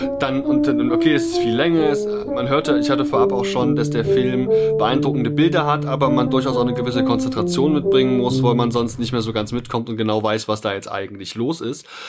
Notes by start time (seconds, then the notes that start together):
0.00 C#4
0.44 D4
0.88 E4
1.32 F4
1.77 G#3
2.26 C#4
2.65 D4
3.13 G3
3.58 D3
4.05 G3
4.46 A3
4.89 D3
6.03 D4
6.26 C4
6.50 B3
6.93 C4
7.36 F3
7.83 G3
8.28 C3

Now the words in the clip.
dann und dann, okay, es ist viel länger. Es, man hörte, ich hatte vorab auch schon, dass der Film beeindruckende Bilder hat, aber man durchaus auch eine gewisse Konzentration mitbringen muss, weil man sonst nicht mehr so ganz mitkommt und genau weiß, was da jetzt eigentlich los ist.